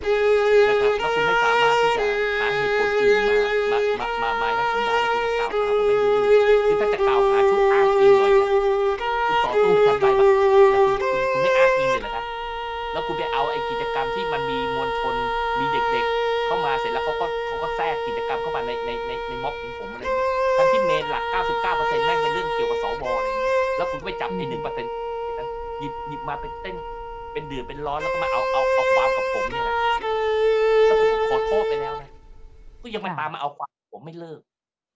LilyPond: \new Staff \with { instrumentName = "violin" } { \time 4/4 \tempo 4 = 60 gis'4 ais'4 gis'2 | ais'4. gis'4. g'4~ | g'4 ais'8 gis'8 g'4 c''4 | ais'1~ |
ais'1 | c''4 ais'2 c''4 | ais'1 | c''4. ais'8 a'2 | }